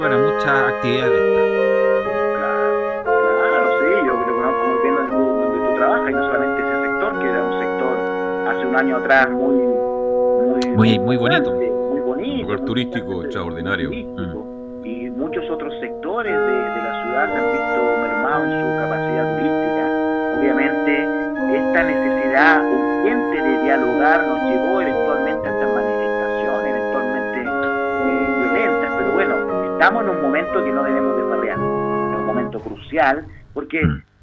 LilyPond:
<<
  \new Staff \with { instrumentName = "trumpet" } { \time 4/4 \tempo 4 = 59 dis''2. f''4 | cis''4 dis''4 f''4 fis''4~ | fis''4 dis''2.~ | dis''1 |
f''2 g''2~ | g''4 gis''2 g''4~ | g''4 gis''2 f''4~ | f''4 dis''2 cis''4 | }
  \new Staff \with { instrumentName = "horn" } { \time 4/4 c''4 ais'8 c''8 cis''4 c''4 | ais'4 gis'2 ais'4~ | ais'4 fis'2. | b'1~ |
b'4 ais'2.~ | ais'4 c''4 ais'2 | c''2. gis'4 | ais'2 gis'8 fis'8 f'4 | }
  \new Staff \with { instrumentName = "trombone" } { \time 4/4 gis'4 ais'4 gis'4 f'4~ | f'4 dis'4 cis'2~ | cis'4 b2. | fis'1 |
gis'4 d'4 dis'2~ | dis'2 f'4 dis'4~ | dis'2. cis'4~ | cis'2 c'4 gis4 | }
  \new Staff \with { instrumentName = "tuba" } { \time 4/4 gis4 g4 gis4 a4 | ais4 c'4 cis'4 fis4~ | fis4 b2.~ | b2. ais4 |
gis4 ais4 dis4 dis'4 | d'4 c'4 d'4 dis'8 d'8 | c'8 ais8 gis2 cis'8 c'8 | ais8 gis8 fis4 gis4 cis4 | }
>>